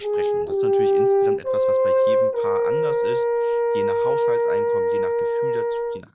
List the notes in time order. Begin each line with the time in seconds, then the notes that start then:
0.00 G#4
0.47 G4
1.44 C5
2.33 A#4